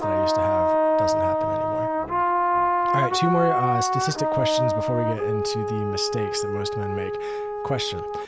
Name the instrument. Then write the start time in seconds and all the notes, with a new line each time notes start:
trombone
0.00 D#4
2.08 F4
3.10 F#4
4.14 D#4
5.16 G#4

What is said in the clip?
that I used to have doesn't happen anymore. Mm. All right, two more uh, statistic questions before we get into the mistakes that most men make. Question